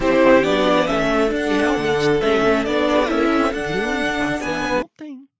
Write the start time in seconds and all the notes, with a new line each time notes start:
0.00 C4 E4 G4 C5
0.43 B3 D4 D5
0.86 A3 C#4 A4 E5
1.28 D4
1.35 F#5
1.76 D3
2.20 A3 C#4 E5
2.64 B3 D4 D5
3.06 C#4 E4 E5
3.53 D4 F#5
4.40 B3 B4 G#5